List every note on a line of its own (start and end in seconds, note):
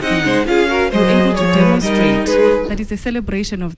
0.00 0.22 C4
0.00 0.46 D#4
0.00 0.24 D#5
0.00 0.46 F#5
0.24 0.46 G#3
0.24 0.47 C5
0.46 0.91 C#4
0.46 0.67 F4
0.46 0.69 G#4
0.46 0.91 F5
0.67 0.90 F#4
0.67 0.90 A#4
0.90 1.37 F#3
0.90 1.82 G#4
0.90 1.35 C5
0.90 1.34 D#5
1.34 1.80 F3
1.34 1.79 C#5
1.34 1.57 C#5
1.57 1.80 B4
1.80 2.25 G3
1.80 2.71 D#4
1.80 2.25 A#4
1.80 2.26 D#5
2.25 2.71 G#3
2.25 2.69 G#4
2.25 2.71 B4